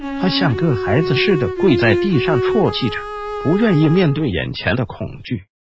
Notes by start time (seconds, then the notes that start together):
0.00 C#4
0.51 F#4
1.56 F4
2.11 F#4
2.65 G#4